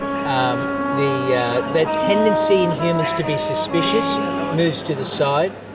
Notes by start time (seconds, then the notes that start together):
0.00 C#4
1.85 D#4
2.77 E4
3.22 D#4
3.68 C#4